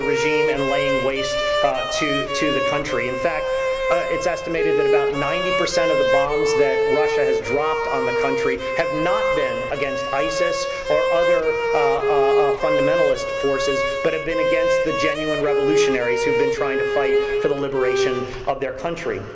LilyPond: \new Staff \with { instrumentName = "violin" } { \time 4/4 \tempo 4 = 105 ais'4 c''4 d''4 dis''4 | cis''4 c''2. | gis'4 cis''4 c''4 a'4~ | a'4 ais'2 c''4~ |
c''4 cis''2 c''4 | ais'4 gis'4 c''4 cis''4~ | cis''4 c''4 cis''8 dis''8 gis'4 | ais'4 gis'2 g'4 | }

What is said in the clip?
regime, and laying waste uh, to, to the country. In fact, uh, it's estimated that about 90% of the bombs that Russia has dropped on the country have not been against ISIS or other uh, uh, uh, fundamentalist forces, but have been against the genuine revolutionaries who've been trying to fight for the liberation of their country.